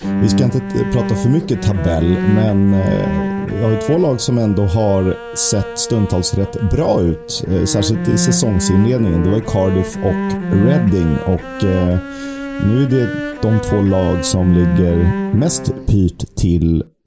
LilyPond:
\new Staff \with { instrumentName = "cello" } { \time 4/4 \tempo 4 = 121 g,4 g2 fis8 e8 | fis4 g2 a4 | ais1~ | ais2. dis4 |
f4 g4 d4 a4 | g4 f4 ais4 c'4 | cis'2 d'4 b4 | c'4 f4 g4 c4 | }